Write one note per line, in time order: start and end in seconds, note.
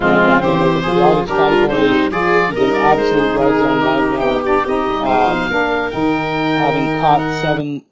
0.00 0.42 F3
0.00 0.39 G#3
0.00 0.42 C4
0.00 0.40 F4
0.39 0.85 E3
0.39 0.81 C4
0.39 0.82 G4
0.39 1.25 C5
0.82 1.27 F3
0.82 1.26 F4
0.82 1.25 G#4
1.26 1.70 G3
1.26 1.69 D4
1.26 1.48 G4
1.26 1.68 A#4
1.48 1.69 F4
1.68 1.90 G#3
1.68 2.10 C4
1.68 2.11 D#4
1.68 2.10 C5
1.90 2.11 G3
2.10 2.53 F3
2.10 2.52 F4
2.10 2.51 G#4
2.10 2.54 D5
2.51 2.95 G3
2.51 4.44 D#4
2.51 3.14 A#4
2.51 2.73 D#5
2.73 2.94 D5
2.95 3.36 G#3
2.95 3.39 C5
3.17 3.80 G#4
3.36 3.78 D#3
3.36 4.19 A#4
3.80 4.20 D#4
3.80 5.05 G4
4.19 4.62 B3
4.19 4.40 G5
4.44 4.65 D4
4.44 4.66 D5
4.65 4.87 C4
4.65 5.49 D#4
4.65 5.07 D#5
4.87 5.06 G3
5.05 5.25 G#3
5.05 5.48 C5
5.05 5.90 F5
5.25 5.46 F3
5.49 5.92 A#3
5.49 5.90 D4
5.49 7.61 A#4
5.90 7.61 D#3
5.90 7.59 D#4
5.90 7.17 G5
7.18 7.60 F#5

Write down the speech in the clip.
that dynamic in the yardage category, he's an absolute red zone nightmare. Um, having caught seven